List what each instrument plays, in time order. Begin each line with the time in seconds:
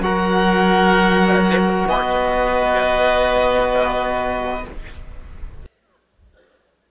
0.00 cello F#3, trombone F#4, oboe A#4, violin F#5
1.87 cello B3, oboe B4, violin D#5